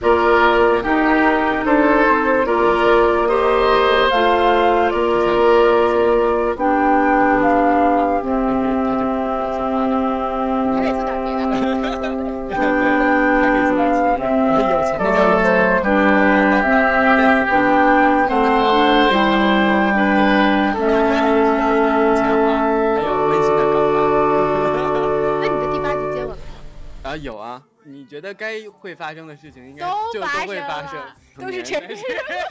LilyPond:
<<
  \new Staff \with { instrumentName = "flute" } { \time 4/4 \tempo 4 = 73 d''4 ais'4 c''4 d''4 | dis''4 f''4 d''2 | g''4 f''4 e''2~ | e''2.~ e''16 g''8.~ |
g''8. f''8 e''4 d''8 c''8 b'8.~ | b'16 e''4 g''4 fis''4 g''8.~ | g''4~ g''16 e''2~ e''8. | d''1 | }
  \new Staff \with { instrumentName = "oboe" } { \time 4/4 ais'4 g'4 a'4 ais'4 | c''2 ais'2 | g'1~ | g'1~ |
g'2~ g'16 a'4 g'8.~ | g'2~ g'16 c''4.~ c''16~ | c''16 b'4 a'2~ a'8.~ | a'1 | }
  \new Staff \with { instrumentName = "clarinet" } { \time 4/4 f'4 dis'2 f'4 | g'4 f'2. | d'2 c'2~ | c'2.~ c'16 d'8.~ |
d'4~ d'16 c'4 a4 d'8.~ | d'16 c'4 d'4 c'8 d'8 e'8.~ | e'16 d'4 cis'2~ cis'8. | fis'1 | }
  \new Staff \with { instrumentName = "bassoon" } { \time 4/4 ais4 dis'4 d'8 c'8 ais4~ | ais4 a4 ais2 | b2 c'2~ | c'2.~ c'16 b8.~ |
b4~ b16 c'4 fis4 g8.~ | g16 c'4 b4 a4 g8.~ | g4~ g16 a2~ a8. | d1 | }
>>